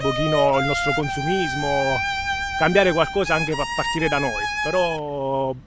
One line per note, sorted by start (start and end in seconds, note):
0.00 0.50 D#5
0.53 1.02 F5
1.02 3.24 G5
3.24 3.49 G#5
3.52 3.98 A#5
3.98 4.98 G#5